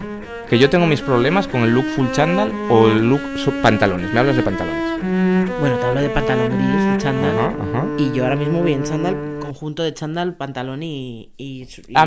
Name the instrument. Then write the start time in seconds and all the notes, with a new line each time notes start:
cello
0.00 G#3
0.24 A#3
0.50 C4
0.75 G#3
0.99 C#4
1.52 D#4
2.00 C4
2.50 G#3
2.98 C#4
3.99 D#4
4.50 E4
5.01 F#3
5.47 B3
6.00 A3
6.50 G3
6.99 A3
7.52 D3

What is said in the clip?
que yo tengo mis problemas con el look full chándal o el look pantalones. Me hablas de pantalones. Bueno, te hablo de pantalón gris, de chándal. Ajá, ajá. Y yo ahora mismo voy en chándal, conjunto de chándal, pantalón y, y, y- A